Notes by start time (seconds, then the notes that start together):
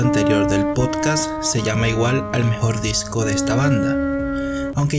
0.00 D4
0.77 D#4
1.56 G#3
3.17 C#4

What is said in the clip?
anterior del podcast se llama igual al mejor disco de esta banda aunque